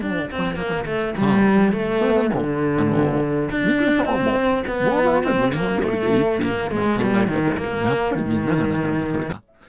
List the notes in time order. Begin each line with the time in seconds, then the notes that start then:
0.01 D4
0.30 C4
0.55 A#3
0.85 A3
1.17 G3
1.72 A3
2.33 D3
3.50 D4
4.05 C4
4.67 B3
5.23 C4
5.53 A#3
5.83 A3
6.42 A#3
6.70 G#3
7.02 G3
7.27 D#3
7.57 A#3
8.14 D#3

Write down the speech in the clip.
おこの間この話。で、はあ。うん、それでもあの三國さんはもうもうラーメンも日本料理でいいっていうふうな考え方やけども、やっぱりみんながなかなかそれが